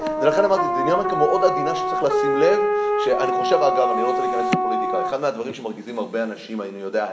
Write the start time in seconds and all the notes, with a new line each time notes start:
0.00 D#4
0.55 F4
1.03 F#4
2.08 G#4
3.09 F#4